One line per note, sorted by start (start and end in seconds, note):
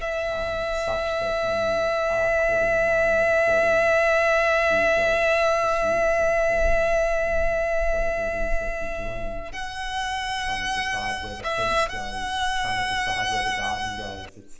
0.00 9.52 E5
9.52 11.42 F#5
11.43 11.88 E5
11.88 14.26 F#5